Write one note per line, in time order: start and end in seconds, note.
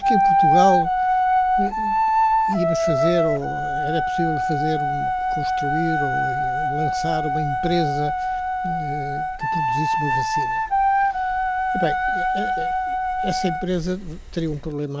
0.00 0.83 G5
0.83 1.68 F#5
1.70 2.52 A5
2.52 3.39 E5
3.40 9.39 F#5
9.39 10.67 A5
10.69 11.12 G5
11.12 13.69 F#5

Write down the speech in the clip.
que em Portugal uh, íamos fazer, ou era possível fazer, um, construir ou, ou lançar uma empresa que produzisse uma vacina. Bem, essa empresa teria um problema